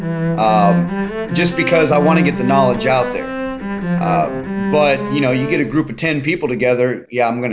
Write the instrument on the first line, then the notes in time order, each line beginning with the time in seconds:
cello
0.00 E3
0.47 F3
0.88 G3
1.08 A3
1.29 F3
1.50 C4
1.90 F3
2.32 G3
2.76 A3
2.97 B3
3.17 C4
3.61 G3
3.82 F3
4.02 E3
4.23 C3
4.45 G3
4.86 G#3
5.27 A3